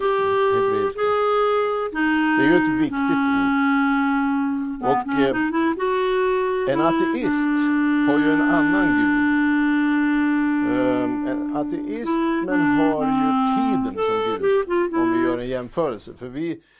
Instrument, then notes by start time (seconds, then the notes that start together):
clarinet
0.00 G4
0.95 G#4
1.91 D#4
2.88 C#4
4.79 B3
5.04 C#4
5.30 D#4
5.50 E4
5.76 F#4
6.70 E4
7.19 D4
12.02 E4
12.46 D4
12.96 C4
13.94 A4
14.40 G4
14.66 F4
14.88 E4